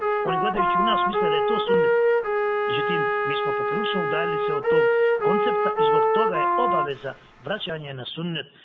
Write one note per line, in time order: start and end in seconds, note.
0.00 0.27 G#4
0.27 0.55 F#4
0.57 1.12 F4
1.12 1.67 G#4
1.67 2.23 A#4
2.24 4.62 G#4
4.63 5.19 A#4
5.20 5.76 G#4
5.76 6.32 A4
6.33 6.89 F4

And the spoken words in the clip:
Oni gledajući u nas misle da je to sunnet. Međutim, mi smo poprilično udaljili se od tog koncepta i zbog toga je obaveza vraćanje na sunnet,